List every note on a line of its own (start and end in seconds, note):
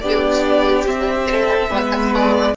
0.00 0.85 B3
0.00 0.85 D4
0.00 1.28 G4
0.00 0.85 D5
0.85 1.70 C4
0.85 2.13 E5
1.31 1.69 A4
1.69 2.55 G#3
1.69 2.55 B3
1.69 2.54 B4
2.15 2.55 D5